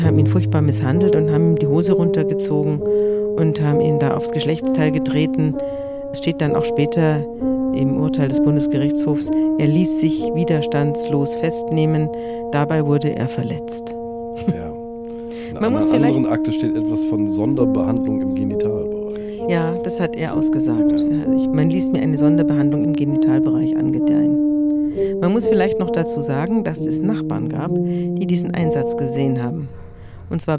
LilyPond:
\new Staff \with { instrumentName = "tuba" } { \time 4/4 \tempo 4 = 65 gis,4 gis4 g4 gis4 | ais4 c'4 cis'4 ais4 | c'4 d'4 dis'4 ais4~ | ais1~ |
ais4 dis'2 c'4 | gis4 ais4 dis'8 d'8 c'4 | d'4 dis'4 d'4 g8 a8 | ais4 dis4 f4 ais4 | }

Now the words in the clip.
haben ihn furchtbar misshandelt und haben ihm die Hose runtergezogen und haben ihn da aufs Geschlechtsteil getreten. Es steht dann auch später im Urteil des Bundesgerichtshofs, er ließ sich widerstandslos festnehmen, dabei wurde er verletzt. Ja. In Man einer anderen Akte steht etwas von Sonderbehandlung im Genitalbereich. Ja, das hat er ausgesagt. Ja. Man ließ mir eine Sonderbehandlung im Genitalbereich angedeihen. Man muss vielleicht noch dazu sagen, dass es Nachbarn gab, die diesen Einsatz gesehen haben. Und zwar